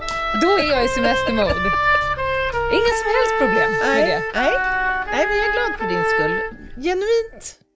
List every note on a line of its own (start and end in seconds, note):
0.00 0.72 E5
0.73 1.45 C5
1.46 2.16 D5
2.16 2.52 C5
2.53 2.89 A#4
2.89 4.34 A4
4.34 5.05 F#4
5.05 5.78 G#4
5.79 6.51 A4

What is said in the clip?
då är jag i semestermode. Inga som helst problem med det. nej, nej, men jag är glad för din skull. Genuint